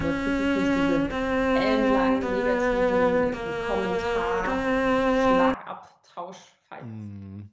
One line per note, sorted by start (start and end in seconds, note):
0.00 1.09 C#4
1.11 2.22 C4
2.22 3.33 B3
3.33 4.44 A#3
4.45 5.54 C4